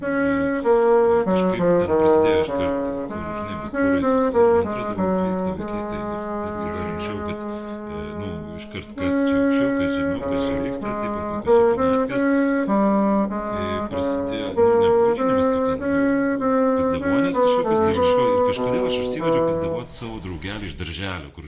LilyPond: \new Staff \with { instrumentName = "bassoon" } { \time 4/4 \tempo 4 = 97 cis'4 ais4 fis8 f8 dis4 | cis4 gis4 cis'8 c'8 ais8 gis8 | fis4 gis2.~ | gis2~ gis8 cis'4.~ |
cis'8 cis4 gis4 ais8 c'8 cis'8~ | cis'8 g4 gis4 cis4 ais8~ | ais8 c'4 cis'4 c'4 cis'8 | b8 a8 b4 b,4 e4 | }